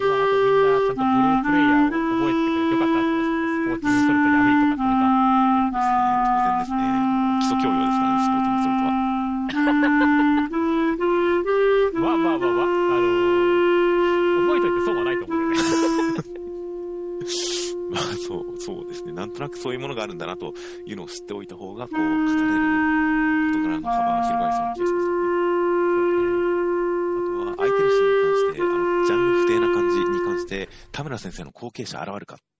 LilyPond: \new Staff \with { instrumentName = "clarinet" } { \time 4/4 \tempo 4 = 63 g'4 c'8 d'8 e'2 | d'4 c'4 b4 c'4~ | c'2 d'4 e'8 f'8 | g'8 e'8 f'2. |
e'4 f'2.~ | f'2. dis'4~ | dis'4 ais4 f'2~ | f'4 g'4 f'2 | }